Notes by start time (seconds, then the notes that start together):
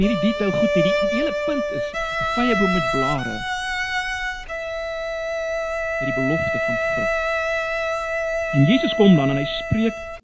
0.02 D5
1.93 E5
3.17 F#5
4.48 E5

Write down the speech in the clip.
hierdie detail goed nie. Die, die, hele punt is 'n vyeboom met blare het die belofte van vrug. En Jesus kom dan en hy spreek